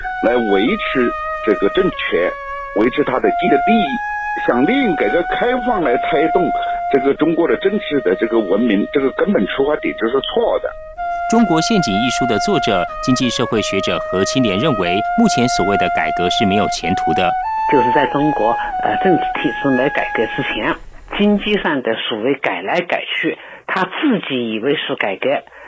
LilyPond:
\new Staff \with { instrumentName = "flute" } { \time 4/4 \tempo 4 = 93 fis''4 dis''2 cis''4~ | cis''4 f''4 gis''4 fis''4~ | fis''4 f''2 dis''4~ | dis''1~ |
dis''4 f''2. | dis''8 cis''8 dis''2 f''4~ | f''2 fis''4 a''4 | gis''4 fis''4 gis''2 | }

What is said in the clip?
来维持这个政权，维持它的既得利益，想利用改革开放来推动这个中国的政治的这个文明，这个根本出发点就是错的。《中国陷阱》一书的作者、经济社会学者何清莲认为，目前所谓的改革是没有前途的。就是在中国，呃，政治体制没改革之前，经济上的所谓改来改去，他自己以为是改革，